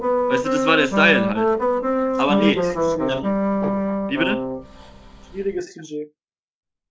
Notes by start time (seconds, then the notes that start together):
0.00 B3
0.43 C4
0.90 G3
1.34 A3
1.58 B3
1.81 C4
2.29 G3
2.55 F3
2.74 E3
2.98 C3
3.22 G3
4.13 C3